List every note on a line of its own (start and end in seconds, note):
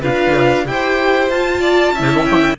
0.00 0.66 D4
0.00 0.65 F4
0.00 0.64 B4
0.00 0.67 F5
0.66 1.29 E4
0.66 1.31 G4
0.66 1.60 C5
0.66 1.30 G5
1.29 1.92 F4
1.29 1.96 F4
1.29 2.25 A5
1.60 1.92 D5
1.92 2.55 C#4
1.92 2.55 E4
1.92 2.55 E5
2.25 2.55 G5